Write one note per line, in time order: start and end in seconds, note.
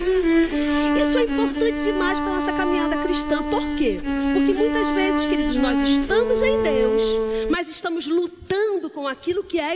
0.00 0.23 F#4
0.23 0.48 E4
0.51 1.26 D4
1.27 1.52 C#4
1.54 4.04 D4
4.04 4.54 C#4
4.56 5.55 D4
5.55 6.05 C#4
6.08 7.55 A3